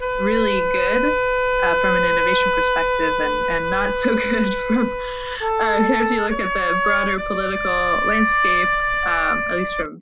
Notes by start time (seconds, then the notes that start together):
0.00 B4
5.40 A4
6.30 C#5
7.17 D5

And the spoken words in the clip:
really good uh, from an innovation perspective, and and not so good from uh, if you look at the broader political landscape, um, at least from